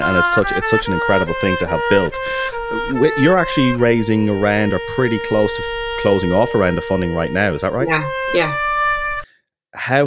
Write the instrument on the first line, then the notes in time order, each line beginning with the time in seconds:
oboe
0.00 F4
0.42 G4
0.61 A4
0.84 A#4
1.26 C5
1.66 A#4
2.11 C5
2.52 A#4
2.94 A4
3.36 C5
3.78 A#4
7.99 C5
8.38 D5